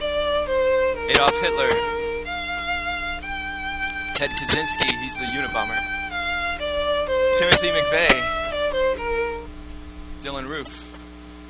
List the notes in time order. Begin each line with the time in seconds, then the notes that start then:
0.00 D5
0.46 C5
0.94 A#4
2.25 F5
3.21 G5
4.18 A5
5.14 G5
6.10 F5
6.59 D5
7.06 C5
7.51 D5
8.04 E5
8.52 D5
8.72 C5
8.97 A#4